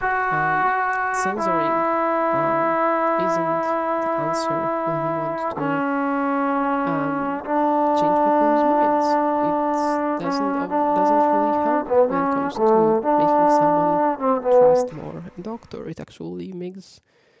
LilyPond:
\new Staff \with { instrumentName = "trombone" } { \time 4/4 \tempo 4 = 129 fis'2. e'4~ | e'1~ | e'1 | cis'1 |
d'1~ | d'2 cis'4 d'4~ | d'4. b8 cis'4 a4 | d'2~ d'8 c'8 b4 | }